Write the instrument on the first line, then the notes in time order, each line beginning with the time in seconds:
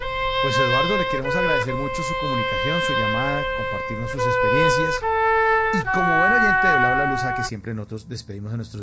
oboe
0.00 C5
1.23 B4
1.67 C5
4.17 B4
5.01 A4
5.84 F#4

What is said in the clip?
Pues Eduardo, le queremos agradecer mucho su comunicación, su llamada, compartirnos sus experiencias. Y como buen oyente de Bla Bla Blue, sabe que siempre nosotros despedimos a nuestros